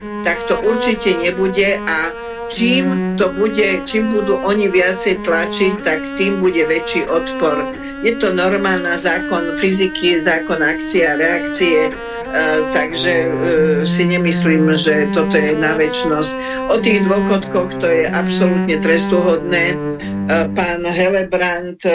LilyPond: \new Staff \with { instrumentName = "cello" } { \time 4/4 \tempo 4 = 93 gis8 ais8 b8 ais8 b8 gis8 ais4 | fis4 cis'4 c'4 ais4 | gis4 cis'4 ais4 c'4 | cis'2 d'4 dis'4~ |
dis'4 d'4 c'8 ais8 c'4 | c4 f2 g4 | a8 b8 c'4 g4 c4 | fis4 g4 d4 g,4 | }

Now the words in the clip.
Takto určite nebude a čím to bude, čím budú oni viacej tlačiť, tak tým bude väčší odpor. Je to normálna zákon fyziky, zákon akcie a reakcie E, takže e, si nemyslím, že toto je na väčšnosť. O tých dôchodkoch to je absolútne trestuhodné. E, pán Helebrand,